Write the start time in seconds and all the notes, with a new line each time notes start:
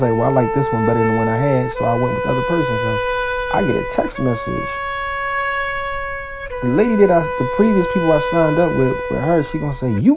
0.00 A4
1.75 B4
4.14 C#5
6.50 B4